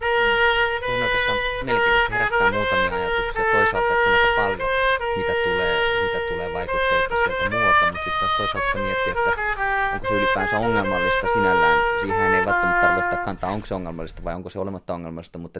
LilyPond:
\new Staff \with { instrumentName = "oboe" } { \time 4/4 \tempo 4 = 144 ais'2 b'2 | ais'4 gis'8 ais'8 c''4 ais'4 | a'4 ais'2 c''4 | ais'1 |
c''4 ais'8 c''8 d''4 dis''4~ | dis''8 cis''8 c''4 ais'8 gis'8 g'4 | c''4 gis'8 ais'8 c''4 ais'4~ | ais'4 a'4 f'2 | }